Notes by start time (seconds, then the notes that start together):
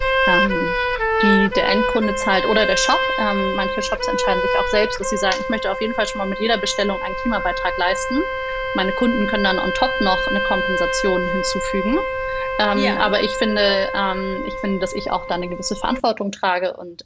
0.00 C5
0.48 B4
0.98 A4
1.50 B4
2.00 C5
3.99 B4
5.00 C5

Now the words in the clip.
äh, ähm, die der Endkunde zahlt oder der Shop. Ähm, manche Shops entscheiden sich auch selbst, dass sie sagen, ich möchte auf jeden Fall schon mal mit jeder Bestellung einen Klimabeitrag leisten. Meine Kunden können dann on top noch eine Kompensation hinzufügen. Ähm, ja. Aber ich finde, ähm, ich finde, dass ich auch da eine gewisse Verantwortung trage und